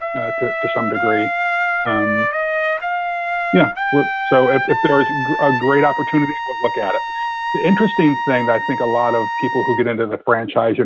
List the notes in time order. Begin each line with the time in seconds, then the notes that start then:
0.00 E5
0.93 F5
1.85 D5
2.32 D#5
2.81 F5
3.75 G5
4.68 A5
5.60 A#5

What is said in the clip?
uh, to to some degree. Um, yeah, so if, if there is a great opportunity, we'll look at it. The interesting thing that I think a lot of people who get into the franchising